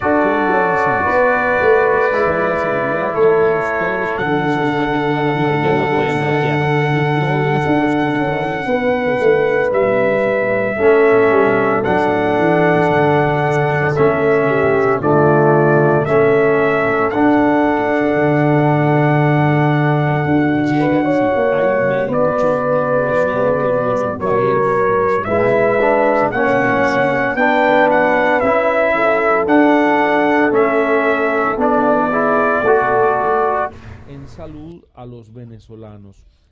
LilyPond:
<<
  \new Staff \with { instrumentName = "trumpet" } { \time 4/4 \tempo 4 = 57 d''2. cis''4 | fis''1~ | fis''4~ fis''16 e''2 fis''8.~ | fis''4~ fis''16 e''4 d''4 e''8.~ |
e''16 fis''2.~ fis''8.~ | fis''4 d''2 cis''4 | e''4 fis''4 g''8 fis''8 e''4 | fis''4 e''4 d''2 | }
  \new Staff \with { instrumentName = "horn" } { \time 4/4 a'4 b'2 a'4~ | a'1~ | a'16 b'2 a'4.~ a'16~ | a'4.~ a'16 g'8 f'4 a'8.~ |
a'2.~ a'8. b'16 | cis''4 b'2 ais'4 | b'4 cis''4 b'4. a'8~ | a'2~ a'8 gis'8 a'4 | }
  \new Staff \with { instrumentName = "trombone" } { \time 4/4 fis'2 e'2 | d'1~ | d'2~ d'16 cis'4 d'8.~ | d'4~ d'16 cis'4 a4 cis'8.~ |
cis'16 d'2. fis'8.~ | fis'1 | e'8 d'8 cis'4 d'4 e'4 | d'4 cis'4 d'8 e'8 fis'4 | }
  \new Staff \with { instrumentName = "tuba" } { \time 4/4 d'8 cis'8 b8 a8 gis4 a4 | d2.~ d16 d'8 cis'16~ | cis'16 b8 a8 g4 a8 g8 fis8 e16~ | e16 d4 a4 d4 a8.~ |
a16 d'4 d2 d'8.~ | d'16 ais8. b2 fis4 | gis4 ais4 b4 cis'4 | d'4 a4 b4 a4 | }
>>